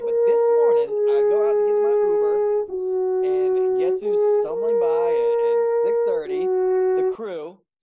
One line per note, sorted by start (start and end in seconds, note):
0.00 0.87 A#4
0.87 2.66 G#4
2.68 4.01 F#4
4.01 4.46 G#4
4.46 6.25 A#4
6.25 7.14 F#4